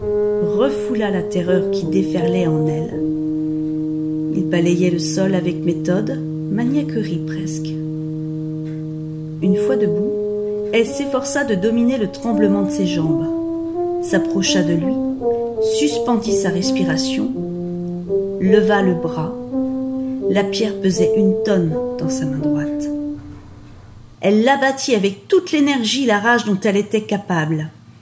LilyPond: \new Staff \with { instrumentName = "tuba" } { \time 4/4 \tempo 4 = 83 gis2 g8 dis8 ais4 | dis1~ | dis1~ | dis4 gis2 cis'4~ |
cis'4 d'4 e'4 f'8 e'8 | d'8 c'8 ais8 a8 ais8 g8 c'4 | f4 g8 a8 b4 c'4 | g4 a4 b8 c'8 d'4 | }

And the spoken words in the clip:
refoula la terreur qui déferlait en elle, il balayait le sol avec méthode, maniaquerie presque. Une fois debout, elle s'efforça de dominer le tremblement de ses jambes, s'approcha de lui, suspendit sa respiration, leva le bras. La pierre pesait une tonne dans sa main droite. Elle l'abattit avec toute l'énergie la rage dont elle était capable.